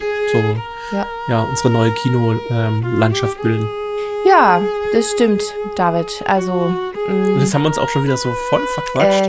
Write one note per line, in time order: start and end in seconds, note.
0.00 0.55 G#4
0.56 2.81 A#4
2.81 3.10 F4
3.10 3.37 G4
3.37 6.34 G#4
6.37 6.93 F#4
6.94 7.51 G#4
7.51 8.05 A#4
8.05 9.19 B4